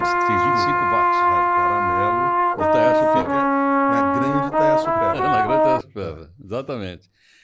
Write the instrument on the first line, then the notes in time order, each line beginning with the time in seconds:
trombone
0.00 F4
2.59 D#4
3.24 C#4
4.52 D#4
4.84 E4
5.17 F#4
5.47 D#4